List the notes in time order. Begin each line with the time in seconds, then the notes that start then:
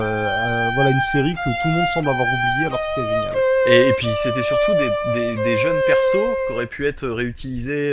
0.00 G5
1.35 F5
2.03 G5
2.70 D#5
3.33 C5
4.02 D5
5.35 C5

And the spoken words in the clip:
euh, euh, voilà une série que tout le monde semble avoir oubliée alors que c'était génial. Et, et puis c'était surtout des, des- des jeunes persos qui auraient pu être réutilisés